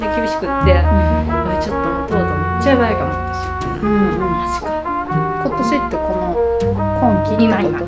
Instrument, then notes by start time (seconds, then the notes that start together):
trombone
0.00 D#4
0.43 C#4
0.83 D#4
1.28 E4
1.47 D#4
1.68 C#4
2.10 F#4
3.82 G#4
4.20 F4
4.64 D#4
4.84 F4
5.07 F#4
5.51 F4
5.91 D#4
6.32 A#3
6.77 D#4